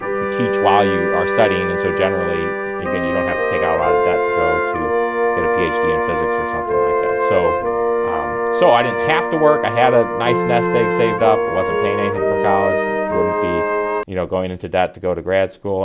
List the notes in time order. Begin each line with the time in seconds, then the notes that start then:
0.00 G3 G4 B4 D5
2.83 C4 C5 D#5
3.36 A#3
3.81 A3 F4 F5
4.73 A#3 A#4 D5
6.64 A3 C5
7.60 A#3 A#4 D5
10.22 F3 A4 C5
11.18 A#3 A#4 C#5
11.66 G#3
12.14 G3 D#4 D#5
13.08 G#3 G#4 C5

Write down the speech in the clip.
you teach while you are studying, and so generally, again, you don't have to take out a lot of debt to go to get a PhD in physics or something like that. So, um, so I didn't have to work. I had a nice nest egg saved up. I wasn't paying anything for college. Wouldn't be you know, going into debt to go to grad school.